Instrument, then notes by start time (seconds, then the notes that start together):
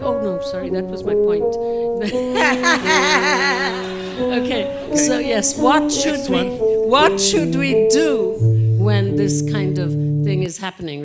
tuba
0.00 C#4
0.68 F#3
1.05 G#3
1.40 A#3
2.11 B3
2.81 F#3
4.17 B3
4.52 C#4
4.90 D4
5.22 C#4
5.58 D4
5.95 C#4
6.28 B3
6.59 A3
6.99 G3
7.32 E3
7.69 A3
8.38 A2
9.07 D3